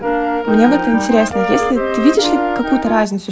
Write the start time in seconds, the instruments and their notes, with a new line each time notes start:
0.00 bassoon A#3, clarinet D4, oboe A#4, flute F5
0.44 bassoon D#3, clarinet D#4, flute G5
0.65 bassoon F3
0.91 bassoon G3
1.09 bassoon G#3, oboe C5
1.29 bassoon A#3, clarinet A#4, oboe D5, flute F5
1.55 clarinet G#4
1.73 bassoon C4, clarinet G4, oboe C5, flute D#5
2.16 bassoon D4, clarinet F4, oboe A#4, flute F5
2.61 clarinet D#4, bassoon D#4, flute G5
2.82 clarinet F4, flute G#5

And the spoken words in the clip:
мне вот интересно, если ты видишь ли какую-то разницу,